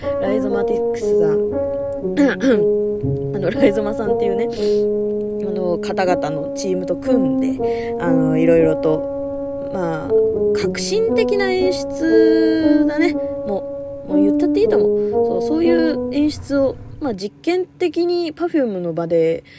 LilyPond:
\new Staff \with { instrumentName = "tuba" } { \time 4/4 \tempo 4 = 119 cis'8 c'8 ais4 gis4 cis'4 | fis4 gis4 cis4 cis'4 | ais4 gis2. | cis'2 c'4 ais4 |
c'4 cis'2. | a8 gis8 fis4 b4 cis'4 | a4 d'4 cis'2 | d'4 gis4 ais4 b4 | }